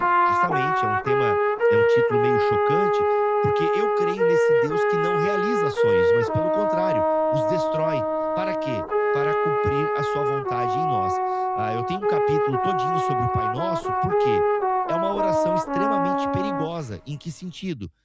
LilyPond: \new Staff \with { instrumentName = "trombone" } { \time 4/4 \tempo 4 = 115 f'4 fis'4 gis'4 ais'4 | gis'1 | ais'4 gis'2 ais'4 | dis'1~ |
dis'4 gis'2. | fis'2. gis'4 | fis'2 e'8 fis'8 gis'4 | fis'8 e'8 dis'4 cis'2 | }